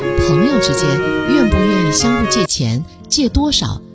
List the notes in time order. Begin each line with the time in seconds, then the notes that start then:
0.00 C#3 F4 G#4 C#5
0.49 F#3 F#4 A#4
0.76 F3
0.99 D#3 D#5
1.24 F4
1.49 G#3 D#4 C5
1.98 C#3 G#4 C#5 F5
2.23 F#4 D#5